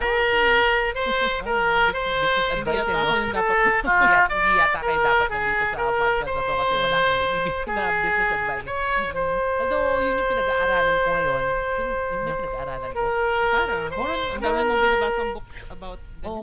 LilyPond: \new Staff \with { instrumentName = "oboe" } { \time 4/4 \tempo 4 = 125 ais'2 c''4 ais'4 | c''4. ais'4. a'4 | f'4 d''4 ais'4 gis'4 | ais'4 c''2. |
gis'2 cis''4 c''4~ | c''1~ | c''2. ais'4~ | ais'4 c''4 ais'2 | }